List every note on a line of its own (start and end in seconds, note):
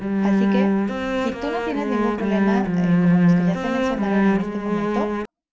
0.00 0.88 G3
0.88 1.32 C4
1.32 1.74 A#3
1.74 2.18 G#3
2.21 2.65 G3
2.66 3.54 F3
3.54 3.97 C4
3.97 4.40 G3
4.40 5.25 G#3